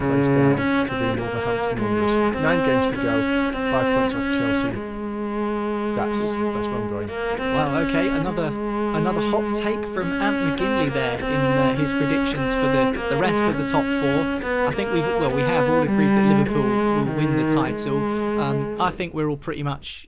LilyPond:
\new Staff \with { instrumentName = "cello" } { \time 4/4 \tempo 4 = 102 cis4 cis'8 c'8 ais4 gis4 | c'4 cis'4 c'4 cis'4 | gis1 | ais8 c'8 cis'4 gis2~ |
gis4 cis'4 c'8 ais8 c'4 | cis'4 c'4 ais8 gis8 cis'4~ | cis'8 b8 ais4 b4 g4 | gis4 dis4 gis2 | }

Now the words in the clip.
place down to being Wolverhampton Wanderers. Nine games to go five points off Chelsea. That's Ooh. that's where I'm going. Wow. Okay. Another another hot take from Ant McGinley there in uh, his predictions for the, the rest of the top four. I think we've well we have all agreed that Liverpool will win the title. Um, I think we're all pretty much